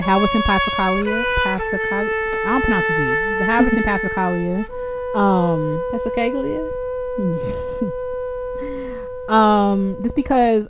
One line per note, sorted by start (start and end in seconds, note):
0.00 1.05 C#5
1.05 1.57 B4
1.58 4.68 A4
4.68 10.42 B4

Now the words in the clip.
Halvorsen Passacaglia. Passacaglia. I don't pronounce the G. The Halvorsen Passacaglia. Um, Passacaglia? um, just because